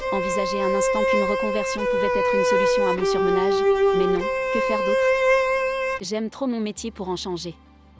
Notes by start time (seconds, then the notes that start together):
0.00 C5
1.78 B4
2.99 G4
4.19 C5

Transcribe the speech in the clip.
envisagé un instant qu'une reconversion pouvait être une solution à mon surmenage, mais non, que faire d'autre? J'aime trop mon métier pour en changer.